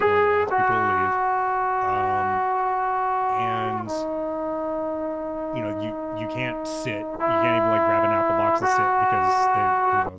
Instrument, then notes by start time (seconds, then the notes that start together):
trombone
0.00 G#4
0.50 F#4
3.85 D#4
7.19 E4
8.61 F#4